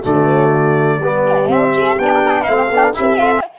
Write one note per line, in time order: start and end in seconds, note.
0.00 0.99 D3
0.00 1.01 A3
0.00 0.98 F#4
0.00 1.51 D5
0.98 1.47 G3
0.98 1.49 B3
0.98 2.45 G4
1.47 1.96 C4
1.47 1.98 C4
1.47 1.99 E5
1.98 2.47 B3
1.98 2.47 D4
1.98 2.43 G5
2.43 2.70 A3
2.43 2.72 C4
2.43 2.95 A4
2.43 2.92 F5
2.70 2.95 B3
2.70 2.93 D4
2.93 3.40 C4
2.93 3.18 E4
2.93 3.19 G4
2.93 3.40 E5
3.19 3.40 F4
3.19 3.40 A4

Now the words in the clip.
dinheiro. Falei, é o dinheiro que ela vai, ela vai me dar o dinheiro.